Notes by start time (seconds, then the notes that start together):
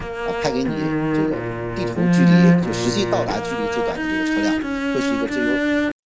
0.00 A#3
0.67 D#3
1.32 A#2
1.95 F3
2.62 A#2
3.31 A#3
3.95 D#4
4.62 C#4
5.29 D4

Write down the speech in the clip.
啊派给你这个地图距离就实际到达距离最短的这个车辆会是一个最优